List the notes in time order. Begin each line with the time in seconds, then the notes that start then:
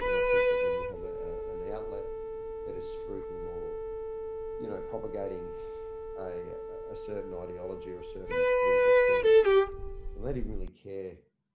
0.00 B4
0.92 A4
8.30 B4
9.22 A4
9.45 G4